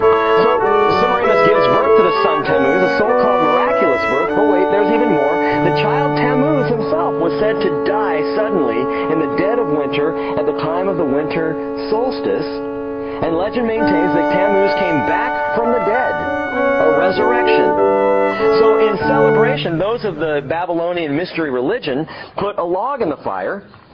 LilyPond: <<
  \new Staff \with { instrumentName = "trumpet" } { \time 4/4 \tempo 4 = 98 cis''4 d''4 e''8 d''8 cis''4 | fis''4 d''4 e''4 fis''4~ | fis''2. e''4~ | e''1~ |
e''1~ | e''2~ e''8 fis''4.~ | fis''4. e''8 fis''2~ | fis''4 e''2 fis''4 | }
  \new Staff \with { instrumentName = "horn" } { \time 4/4 a'2 b'4 a'4 | cis''4 b'4. a'4.~ | a'1~ | a'1~ |
a'1~ | a'1~ | a'2. cis''4 | fis'4 b'4 a'2 | }
  \new Staff \with { instrumentName = "trombone" } { \time 4/4 e'4 fis'4 e'4. g'8 | cis'4 fis'4 e'4 d'4~ | d'2. cis'4~ | cis'1~ |
cis'1~ | cis'2~ cis'8 d'4.~ | d'2. cis'4 | d'2 cis'4 a4 | }
  \new Staff \with { instrumentName = "tuba" } { \time 4/4 a4 gis8 fis8 gis4 a4 | ais4 b4 cis'4 d'4~ | d'4 d2 a4~ | a1~ |
a1~ | a2~ a8 d'4.~ | d'2~ d'8 cis'8 b8 ais8 | b8 a8 g4 a4 d4 | }
>>